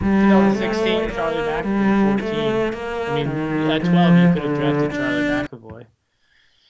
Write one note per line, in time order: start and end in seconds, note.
0.02 0.54 G3
0.54 1.09 A3
1.09 1.63 A#3
1.63 2.18 G3
2.20 2.72 A3
2.72 3.25 A#3
3.25 3.79 D#3
3.82 4.36 F3
4.36 4.90 D3
4.91 5.45 D4